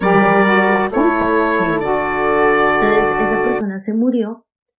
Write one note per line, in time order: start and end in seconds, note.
0.00 0.90 G3
0.00 0.45 G4
0.00 0.90 A#4
0.00 0.89 D5
0.45 0.90 F#4
0.90 1.81 A3
0.90 1.81 E4
0.90 3.61 A4
0.90 1.79 C#5
1.79 3.61 D3
1.79 3.61 F#4
1.79 3.61 D5